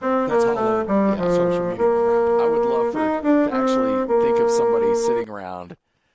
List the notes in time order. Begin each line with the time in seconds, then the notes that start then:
0.01 C4
0.29 A#3
0.55 A3
0.87 G3
1.17 F3
1.77 A#3
2.93 D#4
3.22 D4
3.50 C4
4.07 A#3